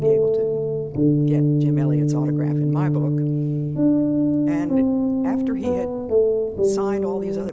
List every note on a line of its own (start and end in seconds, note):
0.00 0.94 A3
0.95 3.75 D3
3.75 4.68 D4
4.68 5.62 C4
5.63 6.09 B3
6.09 6.55 A3
6.57 7.49 G3